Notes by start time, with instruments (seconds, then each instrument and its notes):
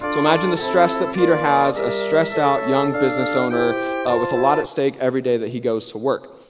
0.00 tuba D4, trombone F4, horn A4, trumpet D5
0.55 tuba C4, trombone E4, trumpet A4
1.14 tuba A#3, trombone F4, trumpet D5, horn D5
1.74 tuba G3, trombone A#4, trumpet E5
2.30 tuba A3, trombone A4, horn C#5
2.91 tuba D4, horn D5, trumpet F5
3.49 tuba E4, trombone G4, horn C5, trumpet G5
4.07 tuba F4, trombone F4, trumpet A5
4.35 trombone E4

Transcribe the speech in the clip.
So imagine the stress that Peter has a stressed out young business owner uh, with a lot at stake every day that he goes to work.